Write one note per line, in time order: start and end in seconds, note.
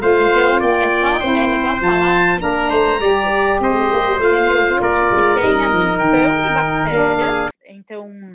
0.00 0.61 A3
0.00 1.20 F4
0.00 0.59 C5
0.00 0.61 F5
0.59 1.21 A#3
0.59 1.19 D5
0.59 1.81 G5
1.20 1.80 C4
1.20 1.78 E4
1.20 2.40 C5
1.78 2.41 F3
1.78 2.38 F4
1.78 2.40 A5
2.38 2.71 A#3
2.38 2.98 D4
2.38 2.69 A#4
2.38 3.60 A#5
2.69 3.00 A3
2.69 2.99 C5
3.00 3.60 G3
3.00 4.17 G4
3.00 3.60 D5
3.60 3.90 C4
3.60 4.81 C5
3.60 4.21 D#5
3.92 4.18 A#3
4.17 4.78 A3
4.17 5.38 F4
4.17 4.81 F5
4.80 5.10 A#3
4.80 7.20 A#4
4.80 5.41 D5
5.11 5.41 G#3
5.38 5.72 G3
5.38 6.88 D#4
5.38 5.98 D#5
5.72 6.00 F3
5.98 6.90 D#3
5.98 6.88 G5
6.90 7.50 A#3
6.90 7.51 D4
6.90 7.51 F5
7.20 7.50 G#4